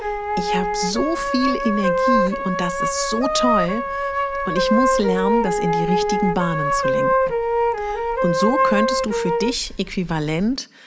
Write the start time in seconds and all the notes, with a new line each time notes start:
0.00 G#4
0.94 C#5
1.83 C5
2.30 C#5
3.20 D#5
3.67 C#5
4.55 C5
5.03 A#4
5.44 G#4
6.38 C#5
6.83 C5
7.30 A#4
7.73 G#4
7.95 A#4
8.16 C5
9.09 A#4